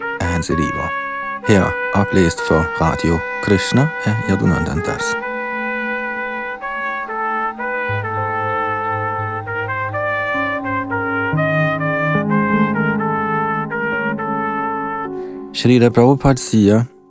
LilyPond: \new Staff \with { instrumentName = "trumpet" } { \time 4/4 \tempo 4 = 127 ais'8 b'8 cis''2 b'4~ | b'4 ais'4 b'2~ | b'4. ais'8 gis'8 ais'8 b'4~ | b'2 cis''4 a'4 |
b'4 a'2. | ais'8 c''8 d''4. c''8 ais'4 | dis''4 d''4 c''4 ais'8 a'8~ | a'4 ais'4 a'2 | }